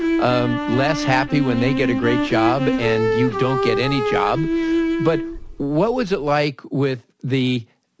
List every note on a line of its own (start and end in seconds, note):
0.00 0.25 E4
0.28 1.28 D4
1.28 2.02 C4
2.02 2.28 D4
2.30 2.55 E4
2.55 2.80 C4
2.80 3.31 A4
3.32 3.82 G4
3.82 4.33 G#4
4.33 5.35 E4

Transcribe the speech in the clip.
um, less happy when they get a great job and you don't get any job. But what was it like with the